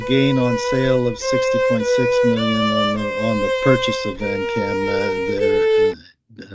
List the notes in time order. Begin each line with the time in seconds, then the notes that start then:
0.00 B4
1.20 C5
1.78 B4
2.36 D5
2.96 C5
4.19 A#4
5.39 A4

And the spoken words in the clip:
gain on sale of 60.6 million on the on the purchase of Vanchem uh, there, uh,